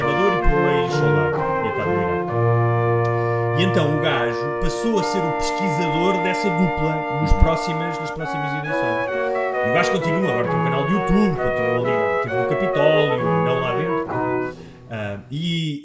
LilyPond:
<<
  \new Staff \with { instrumentName = "trumpet" } { \time 4/4 \tempo 4 = 132 d''4 c''4 ais'4 c''4~ | c''4 d''2.~ | d''2. f''4~ | f''1~ |
f''2 fis''4 gis''4 | fis''8 e''8 dis''4 e''8 dis''8 cis''4~ | cis''4 dis''4 e''4 fis''8 e''8 | dis''4 cis''2 b'4 | }
  \new Staff \with { instrumentName = "horn" } { \time 4/4 ais'4 a'4 ais'4. a'16 g'16 | a'4 ais'2.~ | ais'1~ | ais'1~ |
ais'2. cis''4~ | cis''4 b'2. | ais'4 b'2 cis''4~ | cis''8 b'4. ais'4 fis'4 | }
  \new Staff \with { instrumentName = "saxophone" } { \time 4/4 f'2. c'4 | f'1~ | f'2~ f'8. d'4~ d'16~ | d'1~ |
d'2 cis'4 e'4 | fis'2 e'8 fis'8 gis'4 | fis'2 gis'4 fis'4~ | fis'8 gis'16 a'16 gis'4 fis'8 e'8 dis'4 | }
  \new Staff \with { instrumentName = "double bass" } { \time 4/4 ais4 f4 d4 dis4 | f4 ais,2.~ | ais,4 ais2.~ | ais1~ |
ais2. b4 | ais4 b8 ais8 gis8 fis8 e4 | fis4 b8 ais8 gis4 ais4 | b4 e4 fis4 b,4 | }
>>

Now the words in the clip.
amador e por um ex-soldado, tinha estado no Iraque. E então o gajo passou a ser o pesquisador dessa dupla nos próximas, nas próximas eleições. E o gajo continua, agora tem um canal de YouTube, continua ligado, teve no Capitólio, não lá dentro, mas pronto. Ah, e